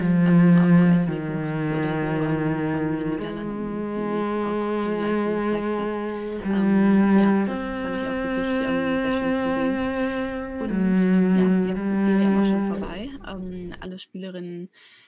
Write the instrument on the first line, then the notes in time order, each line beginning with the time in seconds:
cello
0.00 F3
1.06 D#3
3.18 G#3
6.44 G3
7.47 C4
10.69 F#3
11.75 G3